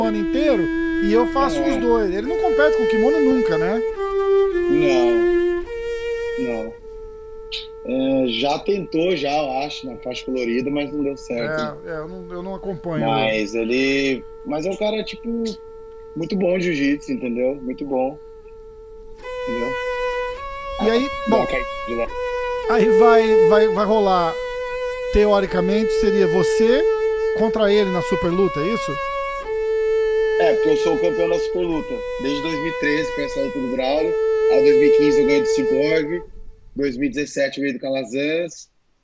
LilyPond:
\new Staff \with { instrumentName = "viola" } { \time 4/4 \tempo 4 = 53 e'2 a'4. g'8 | f'4 ais'4 a'2~ | a'1~ | a'1~ |
a'4 b'4 cis''4. b'8 | a'4 b'4. a'4.~ | a'8 b'8 cis''4 a'2 | b'2 a'2 | }